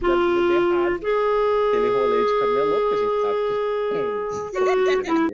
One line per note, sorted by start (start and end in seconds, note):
0.01 1.00 F4
1.01 4.52 G#4
4.52 5.02 F#4
5.06 5.29 E4